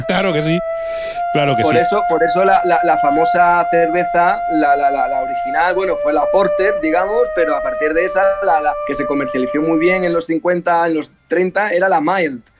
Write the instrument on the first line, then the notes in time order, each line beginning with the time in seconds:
flute
0.00 E5
1.13 F5
5.66 D5
6.79 D#5
7.93 D5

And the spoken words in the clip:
Claro que sí. Claro que por sí. eso, por eso la, la- la famosa cerveza, la, la- original, bueno, fue la Porter, digamos, pero a partir de esa, la, la que se comercializó muy bien en los 50, en los 30, era la Mild,